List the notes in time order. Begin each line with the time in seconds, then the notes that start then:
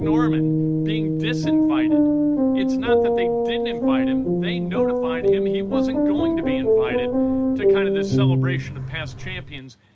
0.00 D#3
1.43 D#4
1.89 D4
2.36 C4
2.85 A#3
3.81 C4
4.25 F3
4.74 B3
5.22 G3
5.70 C4
5.94 D4
6.18 E4
6.43 C4
6.64 A3
6.89 B3
7.12 C4
7.61 G3
8.11 C3